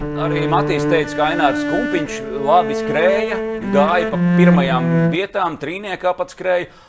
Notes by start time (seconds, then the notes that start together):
0.00 D3
1.02 D4
2.06 A3
3.63 G3
3.89 A3
4.12 F3
4.66 E3